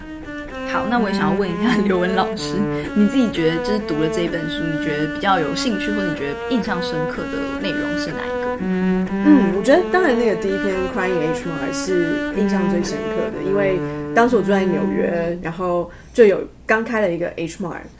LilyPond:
\new Staff \with { instrumentName = "cello" } { \time 4/4 \tempo 4 = 126 dis'8 d'8 c'4 g4 gis4 | a4 d4 cis'4 b4 | a4 d'2 cis'4 | d'4 ais4 b4 cis'4 |
d'4 b4 fis4 g4 | a2 d'8 c'8 b4 | cis'4 d'4 g4 a4 | d2 g2 | }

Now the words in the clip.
好，那我也想要问一下 刘文老师，你自己觉得就是读了这一本书，你觉得比较有兴趣或者你觉得印象深刻的内容是哪一个部分？嗯，我觉得当然那个第一篇《Crying H Mart》是印象最深刻的，因为当时我住在纽约，然后就有刚开了一个 H Mart，